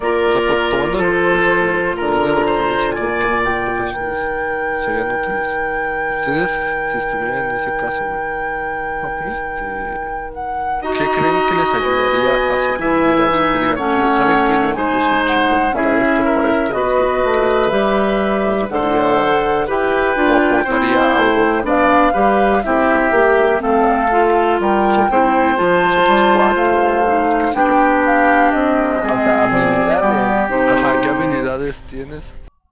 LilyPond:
<<
  \new Staff \with { instrumentName = "flute" } { \time 4/4 \tempo 4 = 61 d''4 c''4 ais''4 gis''8 g''8~ | g''1~ | g''2~ g''8 fis''8 ais''4 | gis''2 fis''4 gis''8 fis''8 |
e''4 dis''4 e''4 fis''4 | g''2 f''4 e''4 | f''4 g''4 a''4 f''4 | g''8 f''8 dis''4 d''4 c''4 | }
  \new Staff \with { instrumentName = "oboe" } { \time 4/4 ais'4 a'4 ais'8 c''8 d''4 | ais'1~ | ais'2. dis''4~ | dis''4 e''4 cis''4 c''4 |
gis'8 ais'8 b'2 c''4 | b'4 c''4 d''8 b'8 g'4 | a'4 ais'8 c''2~ c''8 | g'4. gis'4 g'4. | }
  \new Staff \with { instrumentName = "clarinet" } { \time 4/4 f'1 | dis'1~ | dis'2. fis'4~ | fis'4 e'8 dis'8 cis'4 dis'4 |
e'4 fis'4 g'4 a'4 | g'8 f'8 e'4 d'8 g'8 e'8 g'8 | c'8 f'4 e'8 f'4. dis'8 | d'4. c'4 b8 dis'4 | }
  \new Staff \with { instrumentName = "bassoon" } { \time 4/4 ais4 f4 d4 ais,4 | dis1~ | dis2. dis'4 | b4 e4 a4 gis4 |
cis'4 b8 a8 g4 d4 | e'8 d'8 c'8 a8 b8 g8 c'8 ais8 | a4 g8 c'8 f8 g8 a4 | b4 c'8 gis8 f8 g8 c4 | }
>>